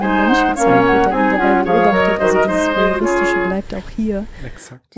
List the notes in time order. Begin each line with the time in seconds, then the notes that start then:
0.00 G#3 D#4 C5 G#5
0.27 F#5
0.54 A#3 C#4 C#5 F5
0.85 F#5
1.09 C4 D#4 G#4 G#5
1.36 C#4 F4 F#5
1.65 F3 G#4 C#5 F5
1.91 F#3 A#4 D#5
2.19 D#3 F#4 C5
2.34 A#4
2.45 G#3 D#4 C5
2.75 G#4
2.90 F#4
2.98 C#3 F4 G#4 C#5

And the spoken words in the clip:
ein Mönch gezeigt Mhm. wird, der ihn dabei beobachtet. Also dieses Voyeuristische bleibt auch hier. Exakt.